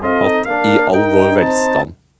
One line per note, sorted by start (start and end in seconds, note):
0.00 0.45 C4
0.00 0.24 F4
0.00 0.46 A4
0.00 0.44 D#5
0.24 0.47 D#4
0.44 0.91 A#3
0.44 0.92 D4
0.44 1.37 A#4
0.44 0.90 F5
0.92 1.85 D#4
0.92 1.15 D#4
0.92 1.38 G5
1.15 1.37 D4
1.37 1.83 C4
1.37 1.83 C5
1.37 1.85 A5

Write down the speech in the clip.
at i all vår velstand